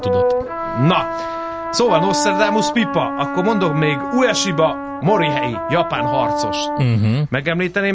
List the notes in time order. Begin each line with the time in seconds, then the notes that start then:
0.00 B3
0.46 E4
1.86 D4
2.76 C#4
5.07 D4
5.51 E4
5.94 D4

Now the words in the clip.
tudott. Na, szóval Nostradamus pipa, akkor mondok még Ueshiba Morihei, japán harcos. Uh-huh. Megemlíteném,